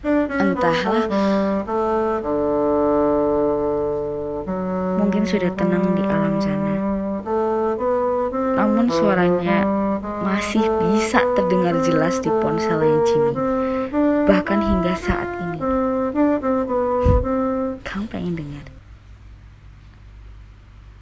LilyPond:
\new Staff \with { instrumentName = "bassoon" } { \time 4/4 \tempo 4 = 108 d'8 cis'8 b8 a8 g4 a4 | d1 | fis2 g2~ | g4 a4 b4 c'4 |
e8 f8 g4 gis4 a4 | b4 c'4 a4 ais4 | c'4 d'4 e'4 f'4 | c'4 d'8 c'8 b4 c'4 | }